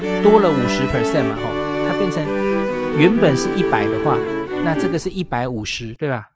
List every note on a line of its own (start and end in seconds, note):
0.00 0.43 F#3
0.00 0.90 D4
0.00 0.45 A4
0.00 0.21 D5
0.21 1.33 E5
0.43 0.88 G3
0.43 0.91 B4
0.90 1.35 A3
0.90 1.33 C#4
0.90 1.13 A4
1.15 1.35 G4
1.33 2.24 D3
1.33 2.45 D4
1.33 2.22 F#4
1.33 2.25 D5
2.22 2.68 G3
2.22 2.67 G4
2.22 2.91 B4
2.49 2.67 E4
2.67 3.13 D#3
2.67 3.56 B3
2.67 3.15 F#4
2.91 3.13 A4
3.14 3.37 E3
3.14 4.50 E4
3.14 4.04 G4
3.39 3.61 D3
3.58 3.80 C#3
3.58 4.48 A3
3.80 4.00 A2
4.00 4.22 D3
4.00 4.25 F#4
4.25 4.47 C#3
4.25 4.46 E4
4.46 4.69 B2
4.46 4.72 D4
4.46 4.96 D4
4.46 4.69 F#4
4.70 4.92 A2
4.70 4.94 C#4
4.70 4.96 G4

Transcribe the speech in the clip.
多了五十 percent 嘛吼，它变成 原本是一百的话。那这个是一百五十，对吧？